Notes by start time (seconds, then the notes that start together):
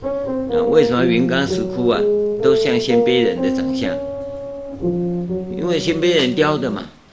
0.02 C#4
0.26 C4
0.49 A#3
0.96 F3
1.48 F#3
1.93 G#3
2.39 A3
2.88 A#3
3.36 C4
3.82 C#4
4.82 F3
5.28 F#3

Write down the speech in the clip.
啊，为什么云冈石窟啊？都像鲜卑人的长相，因为鲜卑人雕的嘛。